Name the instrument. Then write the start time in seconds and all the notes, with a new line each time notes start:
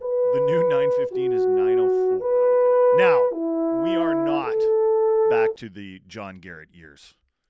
horn
0.00 B4
1.11 F#4
2.20 B4
3.31 E4
4.43 A4